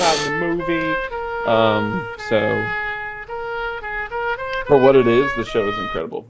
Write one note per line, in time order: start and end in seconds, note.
0.00 0.55 A4
0.58 1.10 C5
1.10 2.17 A#4
2.17 3.27 G#4
3.28 3.82 A#4
3.82 4.09 G#4
4.10 4.37 A#4
4.37 4.64 C5
4.65 4.92 B4
4.92 5.45 C#5
5.45 6.00 D#5